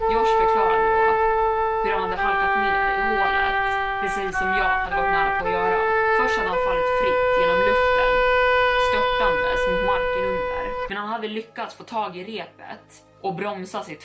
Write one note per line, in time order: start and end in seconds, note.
0.00 2.16 A4
2.16 4.32 G4
4.32 4.86 F#4
4.90 5.43 G4
5.43 6.52 A4
6.52 10.88 B4